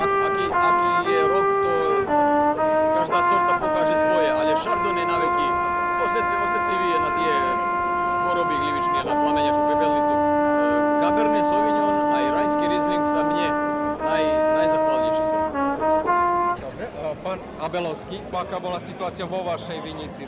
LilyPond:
\new Staff \with { instrumentName = "trombone" } { \time 4/4 \tempo 4 = 116 g'4 f'4 g'2 | d'4 dis'4 f'4 dis'4~ | dis'4 f'2.~ | f'1~ |
f'4. d'2~ d'8~ | d'1~ | d'2. dis'4~ | dis'2 cis'8 dis'8 f'4 | }